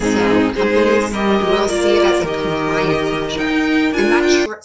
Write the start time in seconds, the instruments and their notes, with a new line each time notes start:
0.00 cello G#2, viola C4, violin D#4 G#4
0.54 cello G#3, viola D#4, violin G#4 C5
1.11 cello G3, viola G4, violin A#4 D#5
1.41 cello G#3
1.68 cello A#3, viola F4, violin D5
2.23 cello D#3, viola G4, violin D#5
3.36 viola D#4, cello D#4, violin G5
3.92 cello D4, viola F4, violin G#5
4.22 violin G5